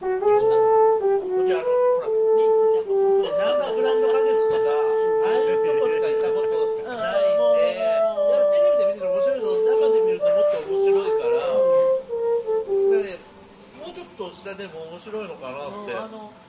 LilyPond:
\new Staff \with { instrumentName = "horn" } { \time 4/4 \tempo 4 = 147 fis'8 gis'8 a'4. g'8 fis'4 | b'4 a'2 g'4 | d''4 a'2.~ | a'1~ |
a'4 e''8 d''4. e''4 | d''2 cis''4 a'4~ | a'4 d''4 g'4 a'8 ais'8 | c''4. ais'4 a'8 g'4 | }